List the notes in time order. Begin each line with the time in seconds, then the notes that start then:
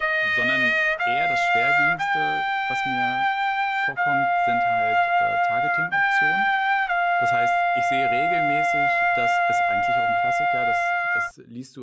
0.00 D#5
0.98 F5
1.98 G5
3.96 F5
5.91 G5
6.88 F5